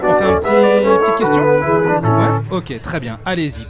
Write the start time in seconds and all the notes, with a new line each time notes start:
0.00 B3 D4 F#4 D5
0.21 A3 C#4
0.43 G#3 B3 B4 E5
0.62 D5
0.82 A3 C#4 C#5
1.02 E4 A4
1.20 D3 F#4 B4
1.42 B3
1.60 E3 E4 G#4
1.87 D4
2.02 A2 C#4 E4 A4